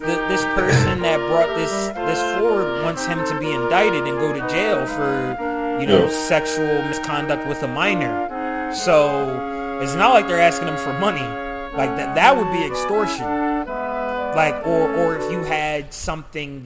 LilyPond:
<<
  \new Staff \with { instrumentName = "flute" } { \time 4/4 \tempo 4 = 123 ais'4. c''8 d''4 e''4 | f''4 d''4 c''4 d''4~ | d''4 dis''4 f''2 | g''1 |
f''4 fis''2 f''4~ | f''1 | fis''4 a''4 gis''4 fis''4 | e''4 d''4 cis''4 b'4 | }
  \new Staff \with { instrumentName = "oboe" } { \time 4/4 g'4. a'8 ais'2 | c''4 ais'4 g'8 a'8 ais'4~ | ais'8 gis'8 fis'4 b'4 ais'4~ | ais'1~ |
ais'4 gis'4 c''4 cis''4~ | cis''1~ | cis''2 d''8 e''8 a'4 | b'2 a'2 | }
  \new Staff \with { instrumentName = "clarinet" } { \time 4/4 dis'2 f'4 g'4 | f'2 dis'4 f'4~ | f'4 dis'2 d'4 | dis'1 |
f'4 dis'4 gis'2~ | gis'1 | cis'4 fis'4. e'8 d'4 | b2 cis'4 fis'4 | }
  \new Staff \with { instrumentName = "bassoon" } { \time 4/4 dis2 ais4 a8 g8 | a4 ais4 c'4 ais4~ | ais4 b8 ais8 gis4 ais4 | dis2. dis'4 |
d'4 c'4 gis4 cis'4~ | cis'1 | a8 gis8 fis4 b8 cis'8 d'4 | gis2 a4 d4 | }
>>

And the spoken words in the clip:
that this person that brought this this forward wants him to be indicted and go to jail for you know Yeah. sexual misconduct with a minor. So it's not like they're asking him for money. Like that that would be extortion. Like or or if you had something